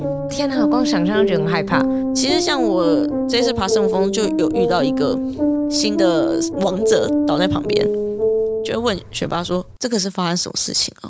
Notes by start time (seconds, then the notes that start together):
0.00 C#4
0.54 D4
1.13 G3
1.70 C4
2.28 F4
2.55 E4
2.82 D4
3.10 C4
3.37 A#3
3.67 A3
3.94 G3
4.22 D#4
4.53 A#3
4.78 C4
5.38 D4
5.94 E4
6.53 C#4
6.78 A3
7.06 D4
7.64 G#3
8.17 A3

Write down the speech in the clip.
天哪，光想象就觉得很害怕。其实像我这次爬圣母峰，就有遇到一个新的王者倒在旁边。就问学霸说：“这个是发生什么事情啊？